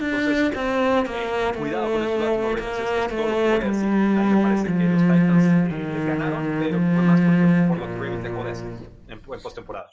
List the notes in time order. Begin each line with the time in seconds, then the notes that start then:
0.00 D4
0.55 C4
1.05 A#3
1.54 A3
2.58 A#3
3.09 A3
3.62 G3
4.66 F3
5.69 D#3
6.70 F3
7.76 A#2